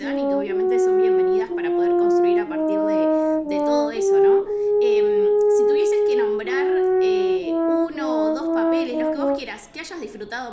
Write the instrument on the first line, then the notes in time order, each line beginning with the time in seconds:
horn
0.00 C#4
0.46 F#4
1.49 F4
2.46 D#4
3.43 D4
3.94 G4
4.46 G#4
6.43 F#4
7.41 E4
7.92 D#4
8.38 E4
8.91 D#4
9.15 C#4